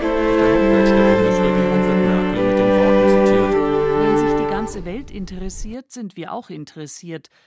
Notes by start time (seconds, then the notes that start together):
0.00 A3 E4 A4 C5
0.59 G3
1.18 F#3 D4
2.33 G3 G4 B4
3.51 D3 A4